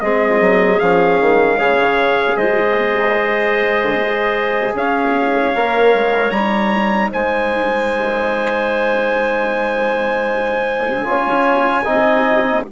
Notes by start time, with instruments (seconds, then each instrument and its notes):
0.00 bassoon G#3, trombone C4, clarinet G#4, trumpet D#5
0.40 bassoon F#3
0.79 bassoon F3, trombone C#4, trumpet F5
1.20 bassoon D#3
1.56 bassoon C#3, trombone G#4, clarinet C#5
2.36 bassoon G#3, clarinet C5, trumpet D#5
4.75 bassoon C#4, clarinet C#5, trumpet F5
5.55 bassoon A#3, trombone A#4
5.94 bassoon G#3
6.30 bassoon G3, trombone D#4, trumpet A#5
7.11 bassoon G#3, clarinet C5, trumpet G#5
11.04 bassoon C#4, trombone F4, clarinet C#5
11.84 bassoon C4, trombone D#4, clarinet D#5